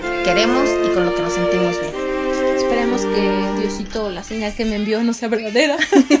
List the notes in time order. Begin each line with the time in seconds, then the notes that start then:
0.00 A3 F4 C5 F5
0.51 D#5
0.95 A#3 A#4 D5
1.90 C4 D#4 G4 C5
2.85 G3 D4 A#4